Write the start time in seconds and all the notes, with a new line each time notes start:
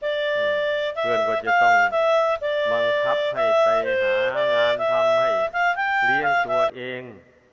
0.01 D5
0.95 E5
1.45 F5
1.90 E5
2.40 D5
3.35 E5
3.83 C5
4.33 D5
4.77 E5
5.52 F5
5.75 G5
6.22 F5
6.47 E5